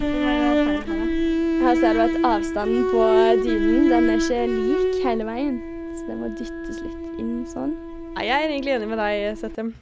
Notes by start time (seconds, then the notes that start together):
0.00 D4
0.86 E4
2.61 F#4
3.46 E4
4.36 F#4
5.21 E4